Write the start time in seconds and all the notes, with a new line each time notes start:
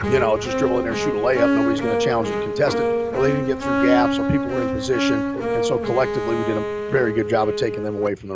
0.02 G#3
0.45 C4
0.90 G#3
1.34 C#4
1.80 A#3
2.23 G#3
2.69 A#3
3.15 C4
3.59 C#4
4.49 C4
4.91 C#4
5.40 A#3
5.82 G#3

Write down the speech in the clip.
You know, just dribble in there, shoot a layup. Nobody's going to challenge it and contest it. Well, they didn't get through gaps. Our people were in position. And so collectively, we did a very good job of taking them away from the